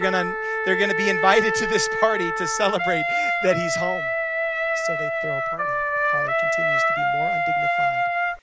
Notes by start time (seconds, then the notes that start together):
0.00 A4
2.78 F5
3.49 E5
5.58 D5
6.27 E5
6.95 F5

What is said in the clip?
going to they're going to be invited to this party to celebrate that he's home. So they throw a party. The father continues to be more undignified